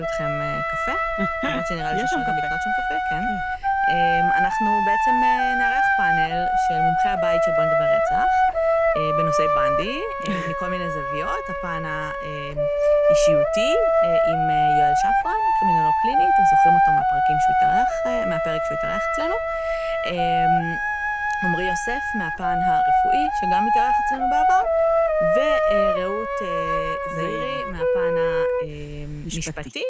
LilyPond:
\new Staff \with { instrumentName = "flute" } { \time 4/4 \tempo 4 = 67 e''2 fis''2 | g''4 a''4 g''4 fis''4 | e''4 fis''8 e''8 d''4 cis''4~ | cis''2 d''4 e''4 |
fis''8. g''16 a''4 g''4 fis''4 | e''2~ e''8 fis''8 gis''4~ | gis''4 fis''4 gis''4 fis''8 e''8 | dis''4 cis''2 b'4 | }